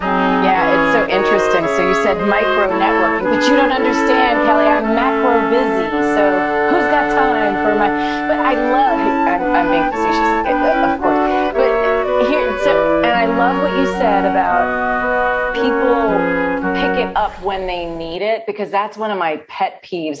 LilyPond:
<<
  \new Staff \with { instrumentName = "flute" } { \time 4/4 \tempo 4 = 112 gis'4 cis''4 dis''4 e''4 | dis''4 cis''4 b'4 a'4 | d''4 e''2 fis''4~ | fis''1 |
g''8 a''4 fis''8 g''8 a''4 g''8~ | g''8 fis''4 e''4 d''8 cis''8 d''8~ | d''8 cis''4. fis''4 dis''4~ | dis''4 cis''4 b'4 ais'4 | }
  \new Staff \with { instrumentName = "oboe" } { \time 4/4 dis'4 gis'4 cis''8 c''8 cis''4 | c''4 a'4 gis'4 a'4~ | a'8 gis'8 a'2.~ | a'1~ |
a'4. b'4 cis''4 b'8~ | b'8 a'8 b'8 cis''4 b'4.~ | b'8 ais'2~ ais'8 fis'4~ | fis'2 gis'4 fis'4 | }
  \new Staff \with { instrumentName = "clarinet" } { \time 4/4 c'4 cis'4 fis'4 gis'4~ | gis'8 fis'8 e'4 d'4 e'4 | d'4 cis'2 d'4~ | d'1~ |
d'8 e'4 d'4 e'4 d'8 | e'8 fis'4 g'8 fis'4. g'8 | e'8 cis'4 fis'8 cis'4 b4~ | b4 cis'2. | }
  \new Staff \with { instrumentName = "bassoon" } { \time 4/4 fis4 e4 dis4 cis4 | gis4 a4 b4 cis'4 | b4 a2 d4~ | d2.~ d8 d'8~ |
d'8 cis'4 b4 a4 b8 | cis'8 d'4 ais4 b4 e8~ | e8 fis2~ fis8 b,4 | b4 ais4 f4 fis4 | }
>>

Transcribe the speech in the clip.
Yeah, it's so interesting. So you said micro networking, but you don't understand, Kelly. I'm macro busy. So who's got time for my? But I love. I'm I'm being facetious, of uh, of course. But here, so and I love what you said about people pick it up when they need it because that's one of my pet peeves.